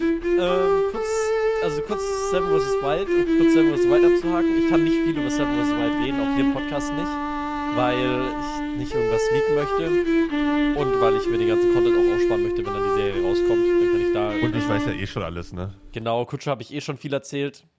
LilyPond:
\new Staff \with { instrumentName = "viola" } { \time 4/4 \tempo 4 = 128 e'8 f'8 g'4 a'2 | g'2~ g'8 f'8 e'4 | f'4 e'2 d'4~ | d'4 cis'4 d'2~ |
d'2. a'4~ | a'8 g'8 f'8 e'8 d'4 g'4 | f'2. g'4 | f'2~ f'8 dis'8 d'4 | }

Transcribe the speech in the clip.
ähm, kurz, also kurz Seven vs. Wild, um kurz Seven vs. Wild abzuhaken. Ich kann nicht viel über Seven vs. Wild reden, auch hier im Podcast nicht, weil ich nicht irgendwas leaken möchte. Und weil ich mir den ganzen Content auch aufsparen möchte, wenn dann die Serie rauskommt. Dann kann ich da. Und ich also, weiß ja eh schon alles, ne? Genau, Kutscher habe ich eh schon viel erzählt.